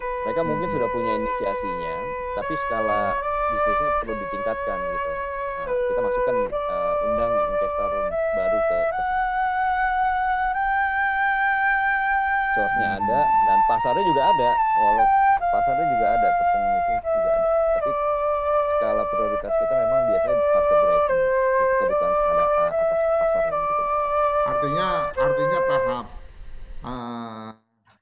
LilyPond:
\new Staff \with { instrumentName = "flute" } { \time 4/4 \tempo 4 = 74 b'2. cis''4 | d''4 cis''2 b'4 | d''2 e''4 fis''4~ | fis''4 g''2. |
a''4 ais''4 a''8 g''8 f''4~ | f''4 e''4 d''2 | e''4 d''4 c''4 d''4 | e''4 d''2 c''4 | }